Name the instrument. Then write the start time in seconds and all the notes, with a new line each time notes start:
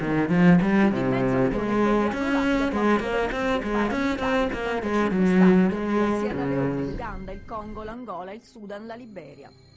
cello
0.00 D#3
0.29 F3
0.61 G3
0.91 C3
1.52 G#3
2.12 C#4
2.72 G#3
2.99 A#3
3.31 C4
3.63 G#3
3.91 C#4
4.18 C4
4.52 A#3
4.82 G#3
5.11 F#3
5.70 G#3
6.32 C#3